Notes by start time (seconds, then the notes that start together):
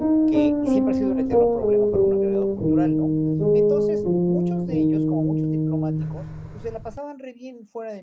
0.00 D#4
0.34 D4
0.65 C4
1.31 A#3
1.61 G#3
1.93 G3
2.60 D#3
3.39 G#3
4.04 F3
4.68 D#3